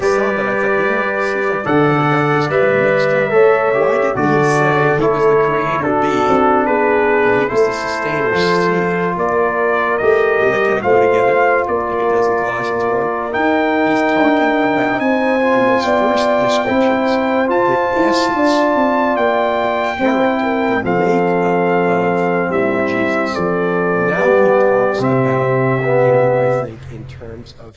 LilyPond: <<
  \new Staff \with { instrumentName = "trumpet" } { \time 4/4 \tempo 4 = 72 d''2 fis''4 e''4~ | e''4 d''4 cis''4 a'4 | b'4 c''2 d''4 | dis''4 f''4 d''2 |
g''2 gis''4 g''4~ | g''4 a''2 g''4~ | g''4 f''2 e''4 | d''2 e''2 | }
  \new Staff \with { instrumentName = "horn" } { \time 4/4 b'2 d''2 | cis''4 a'2 fis'4 | gis'4 a'2 ais'4~ | ais'4 c''4 ais'2~ |
ais'2 c''4 d''4 | c''2 d''2 | c''8 ais'8 a'2 e'4 | a'4 g'2. | }
  \new Staff \with { instrumentName = "trombone" } { \time 4/4 g'2 a'4 b'4 | a'8 g'8 fis'4 e'4 d'4~ | d'4 e'4 f'2 | g'4 f'2. |
dis'2~ dis'8 f'4. | e'4 f'2. | e'4 c'2.~ | c'4 b4 c'4 b4 | }
  \new Staff \with { instrumentName = "tuba" } { \time 4/4 g2 d4 g4 | a4 d4 a4 d'8 c'8 | b4 a4 f4 ais4 | a8 g8 a4 ais2 |
dis'4 d'4 c'4 b4 | c'4 f'8 e'8 d'8 c'8 ais4 | c'4 f2 g4 | f4 g4 c2 | }
>>